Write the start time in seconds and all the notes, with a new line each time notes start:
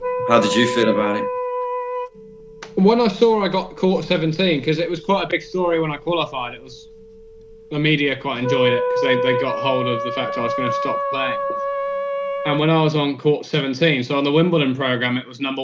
0.00 B4
2.08 A4
8.41 B4
9.44 C#5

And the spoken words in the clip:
how did you feel about it? When I saw I got court 17, because it was quite a big story when I qualified. It was the media quite enjoyed it because they, they got hold of the fact I was going to stop playing. And when I was on court 17, so on the Wimbledon program, it was number